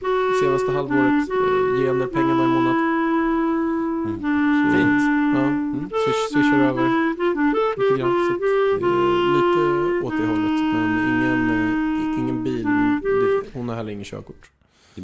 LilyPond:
\new Staff \with { instrumentName = "clarinet" } { \time 4/4 \tempo 4 = 143 fis'2 d'4 fis'4~ | fis'4 e'2.~ | e'2 d'2~ | d'2 a'4 d'4 |
e'4 f'8 d'8 a'8 g'8 f'4 | g'4 f'2. | dis'1~ | dis'2 d'4 g'4 | }